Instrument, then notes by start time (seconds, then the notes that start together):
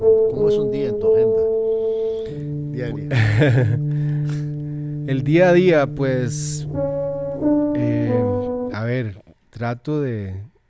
tuba
0.00 A3
0.35 G#3
1.00 A3
2.28 D3
6.73 C#4
7.41 D4
8.06 B3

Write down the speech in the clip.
¿Cómo es un día en tu agenda diaria? El día a día, pues, eh, a ver, trato de,